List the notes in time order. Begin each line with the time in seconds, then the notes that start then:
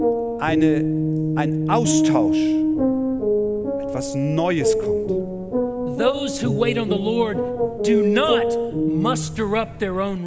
0.00 A#3
0.47 D#3
1.84 D#4
2.78 C4
3.19 G#3
3.64 C#4
4.60 A3
4.81 G#3
5.06 F#3
5.51 B3
5.96 C#4
6.43 C#3
6.87 F#3
7.34 B3
7.56 A#3
7.78 G#3
8.27 A#3
8.71 D#3